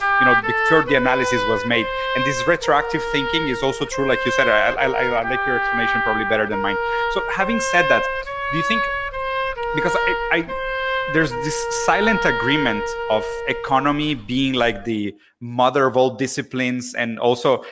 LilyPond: \new Staff \with { instrumentName = "oboe" } { \time 4/4 \tempo 4 = 138 g'4 a'4 b'2 | c''2 ais'2~ | ais'4 c''2 ais'4 | g'2. ais'4~ |
ais'4 c''2 cis''4~ | cis''4 c''4 ais'2 | c''2 ais'2~ | ais'1 | }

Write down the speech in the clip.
you know before the analysis was made. And this retroactive thinking is also true, like you said. I, I, I like your explanation probably better than mine. So having said that, do you think because I, I there's this silent agreement of economy being like the mother of all disciplines and also